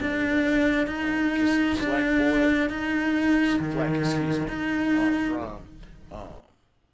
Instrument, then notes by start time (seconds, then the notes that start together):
cello
0.00 D4
0.86 D#4
1.80 D4
2.69 D#4
3.59 D#3
4.47 D#4